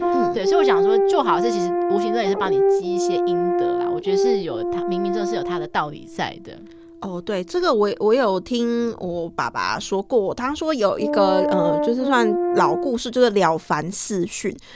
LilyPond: \new Staff \with { instrumentName = "horn" } { \time 4/4 \tempo 4 = 148 f'4 g'2 f'4~ | f'4. g'16 gis'16 g'4 f'4~ | f'2 g'4 f'4~ | f'2 e'2~ |
e'1~ | e'1~ | e'2. d'4~ | d'4. cis'8 f'2 | }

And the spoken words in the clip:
嗯，对，所以我想说，做好事其实无形中也是帮你积一些阴德啦。我觉得是有。他明明这是有他的道理在的。哦，对，这个我我有听我爸爸说过，他说有一个呃，就是算老故事，就是了凡四训。